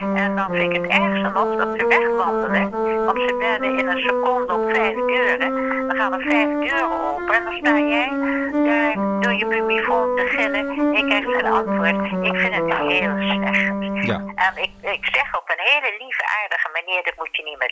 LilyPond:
\new Staff \with { instrumentName = "bassoon" } { \time 4/4 \tempo 4 = 134 g4 f4 g4 a4 | ais4 a8 g8 a4 b4 | c'4 b4 a4 b4 | c'2 d'4 e'4 |
f'4 d'4 cis'4 d'4 | g4 a4 b4 cis'4 | d'8 cis'8 b8 a8 g4 fis4 | e8 d8 g2. | }